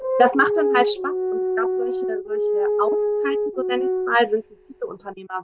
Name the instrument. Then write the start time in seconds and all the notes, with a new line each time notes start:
horn
0.00 C5
0.31 G#4
0.95 F#4
2.24 G#4
3.53 F#4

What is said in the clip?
das macht dann halt Spaß. Und ich glaube, solche, solche Auszeiten, so nenne ich es mal, sind für viele Unternehmer